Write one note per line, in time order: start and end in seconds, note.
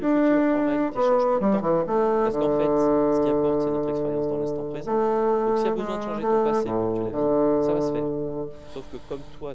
0.00 0.92 D4
0.94 1.40 B3
1.40 1.61 G3
1.61 1.84 E3
1.87 2.31 A3
2.31 4.83 D3
4.85 5.76 A3
5.76 6.21 G#3
6.21 6.63 A3
6.63 7.09 A2
7.11 8.49 D3